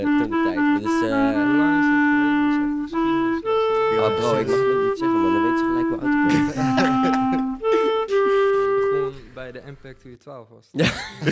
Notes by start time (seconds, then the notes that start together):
0.00 D4
0.28 E4
0.52 D4
0.82 E4
1.07 C#4
1.32 D4
2.89 E4
3.42 A4
4.44 G4
4.97 E4
5.99 D4
6.53 C4
7.60 A4
8.08 G4